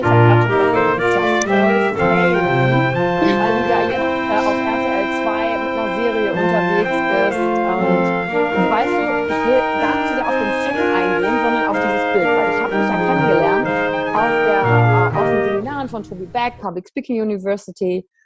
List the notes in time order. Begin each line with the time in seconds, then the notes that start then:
0.00 A#2 D4 F4 A#4
0.47 A#3 D#4 G4
0.72 A4 C5
0.97 F4 A#4 D5
1.21 A3 D5
1.43 G3 G4 E5
1.49 C5
1.66 A#4
1.92 C4 A4
1.98 F3 F5
2.22 F4
2.30 A#4 G5
2.44 C3 C5
2.68 E4
2.93 F3 F4 A5
3.21 G3
3.40 A3
3.65 A#3
3.89 C4 E4 G5
6.32 F3 F4 A5
6.84 C4 E4 G5
7.09 A#3
7.30 A3 F4 F5
7.77 F3 C4 A4
8.27 A#3 D4 A#4
8.52 C4 D#4
8.78 D4 F4
8.99 A#3 D4
9.26 D#4 G5
9.77 D4
10.23 C4 C5 G#5
10.74 D4 F4 A#4
11.21 D#4 G5
11.70 G#3 C5 F5
12.18 A#3 D4 A#4
12.42 G#3
12.69 G3 D#4 G5
12.92 F3 G#4
13.17 D#3 A#4
13.40 G4
13.62 G#3 C5 F5
13.91 G5
14.05 G#5
14.15 A#3 A#4 G5
14.63 A#2 D4 F5
14.85 G#4
15.11 D#3 A#3 G4 D#5